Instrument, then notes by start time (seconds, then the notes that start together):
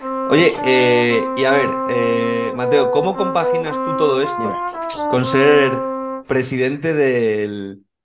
trombone
0.00 C4
0.56 D4
1.08 C4
2.59 B3
3.14 C4
3.38 B3
3.69 C4
4.21 F4
4.73 E4
4.95 D4
5.20 C4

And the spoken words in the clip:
Oye, eh, y a ver, eh, Mateo, ¿cómo compaginas tú todo esto Dime. con ser presidente del,